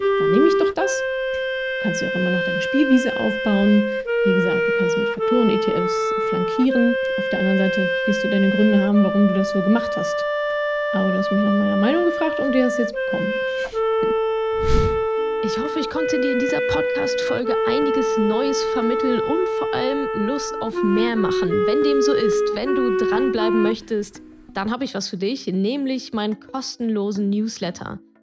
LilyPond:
\new Staff \with { instrumentName = "clarinet" } { \time 4/4 \tempo 4 = 81 g'4 c''2.~ | c''4. ais'4. a'4~ | a'4 c''2. | d''1~ |
d''4. c''4 a'4.~ | a'4. b'2 a'8~ | a'1 | f'8 fis'8 gis'4. fis'4 f'8 | }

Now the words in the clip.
dann nehme ich doch das. Du kannst ja auch immer noch deine Spielwiese aufbauen. Wie gesagt, du kannst mit Faktoren-ETFs flankieren. Auf der anderen Seite wirst du deine Gründe haben, warum du das so gemacht hast. Aber du hast mich nach meiner Meinung gefragt und du hast jetzt bekommen. Ich hoffe, ich konnte dir in dieser Podcast-Folge einiges Neues vermitteln und vor allem Lust auf mehr machen. Wenn dem so ist, wenn du dranbleiben möchtest, dann habe ich was für dich, nämlich meinen kostenlosen Newsletter.